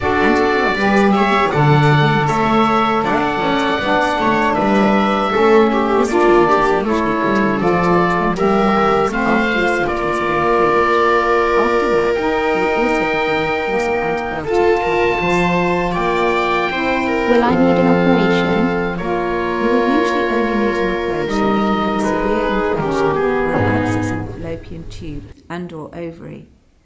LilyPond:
<<
  \new Staff \with { instrumentName = "oboe" } { \time 4/4 \tempo 4 = 79 d''4. e''8 fis''4 e''4 | fis''2 e''2 | d''4 cis''4 d''4 e''4 | f''4 d''2. |
g''2. a''4~ | a''4 g''2 f''4~ | f''4 cis''2. | dis''4 b'4 ais'8 gis'4. | }
  \new Staff \with { instrumentName = "viola" } { \time 4/4 a'4 b'8 cis''8 d''4 cis''4 | d''4. cis''8 b'4 a'8 g'8 | f'8 g'8 a'2 ais'4 | c''4 ais'2.~ |
ais'2. a'8 ais'8 | c''4 d''4 c''8 ais'8 a'4~ | a'4 ais'2.~ | ais'4. gis'8 g'4 dis'4 | }
  \new Staff \with { instrumentName = "saxophone" } { \time 4/4 fis'4 g'4 a'2~ | a'4 d'2 cis'4 | d'4 e'4 f'4 g'4 | c'8 f'2.~ f'8 |
dis'2 ais4 f'4~ | f'2 e'4 c'4~ | c'4 f'2. | dis'2 cis'8 b4. | }
  \new Staff \with { instrumentName = "double bass" } { \time 4/4 d'4 g4 d4 a4 | d'8 cis'8 b8 a8 g4 a4 | ais4 a8 g8 f4 g4 | a4 ais2. |
dis'2. f'4 | f4 ais4 c'4 f4~ | f4 ais2. | g4 gis4 dis4 gis,4 | }
>>